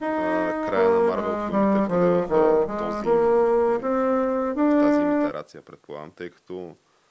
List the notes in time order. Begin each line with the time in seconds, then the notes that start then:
0.00 D#4
0.74 A#3
1.14 G#3
1.51 G3
1.88 F3
2.29 D#3
2.67 G#3
3.04 A#3
3.81 C4
4.55 D4